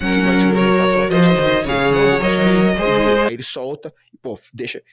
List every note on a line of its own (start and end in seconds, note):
0.00 1.08 F#3
0.00 0.54 C#4
0.00 1.10 A#4
0.00 0.53 F#5
0.54 1.64 F#4
0.54 1.10 C#5
1.08 1.36 F3
1.08 1.62 C5
1.08 1.65 D#5
1.40 1.65 D#3
1.62 2.20 C#3
1.62 2.21 G#4
1.62 2.72 C#5
1.62 1.92 F5
1.92 2.19 F#5
2.21 2.76 F#3
2.21 2.76 A#4
2.21 3.29 D#5
2.77 3.29 G#3
2.77 3.29 G#4
2.77 3.29 C5